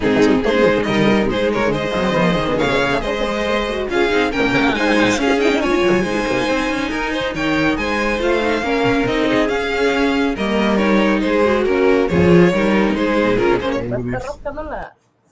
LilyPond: <<
  \new Staff \with { instrumentName = "violin" } { \time 4/4 \tempo 4 = 139 gis'4 c''4 dis''4 c''8 cis''8 | dis''2 f''4 dis''4~ | dis''4 f''4 g''4 gis''4 | f''8 g''8 gis''2.~ |
gis''4 g''4 gis''4 f''4~ | f''4 dis''4 f''2 | dis''4 cis''4 c''4 ais'4 | cis''2 c''4 ais'8 c''16 cis''16 | }
  \new Staff \with { instrumentName = "violin" } { \time 4/4 dis'4 gis'4 ais'4 gis'8 ais'8 | c''2 cis''4 c''4~ | c''4 gis'4 ais'4 c''4 | gis'4 cis''4 c''2 |
ais'8 c''8 cis''4 c''2 | ais'4. gis'2~ gis'8 | ais'2 gis'4 cis'4 | gis'4 ais'4 gis'2 | }
  \new Staff \with { instrumentName = "viola" } { \time 4/4 c'4 dis'2. | gis'1~ | gis'8 fis'8 f'8 dis'8 cis'4 dis'4 | cis'8 dis'8 f'4 dis'2~ |
dis'2. f'8 dis'8 | cis'4 dis'4 cis'2 | ais4 dis'4. fis'4. | f'4 dis'2 f'8 cis'8 | }
  \new Staff \with { instrumentName = "cello" } { \time 4/4 gis,4 gis4 g4 gis4~ | gis8 fis8 f8 dis8 cis4 gis4~ | gis4 cis'8 c'8 ais4 gis4 | cis'4. fis8 gis8 ais8 c'8 cis'8 |
dis'4 dis4 gis4 a4 | ais4 c'4 cis'2 | g2 gis4 ais4 | f4 g4 gis4 cis'8 ais8 | }
>>